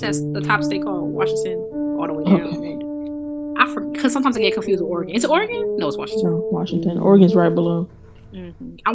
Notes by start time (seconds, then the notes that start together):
0.00 D3
0.55 D4
1.13 A3
1.71 D4
4.34 A3
4.64 G3
4.91 F#3
5.52 G#3
6.08 A3
6.68 E3
7.26 A3